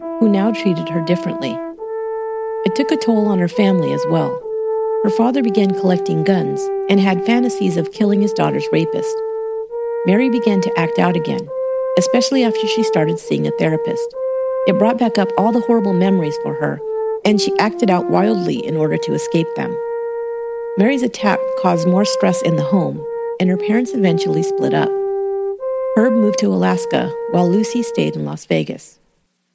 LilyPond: \new Staff \with { instrumentName = "horn" } { \time 4/4 \tempo 4 = 68 e'2 a'2 | b'4 a'4 g'2~ | g'4 a'2 ais'4~ | ais'4 c''4 a'4 ais'4 |
c''4 ais'2 a'8 g'8 | f'4 ais'2. | c''2 ais'8 gis'8 g'4~ | g'4 c''4 ais'2 | }